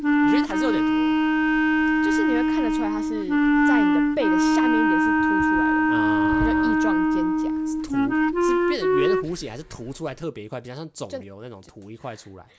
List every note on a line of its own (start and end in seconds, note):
0.00 0.46 D4
0.48 3.25 D#4
3.26 4.17 D4
4.17 7.86 D#4
7.87 8.07 C#4
8.07 8.30 D#4
8.32 8.77 F4
8.77 9.23 F#4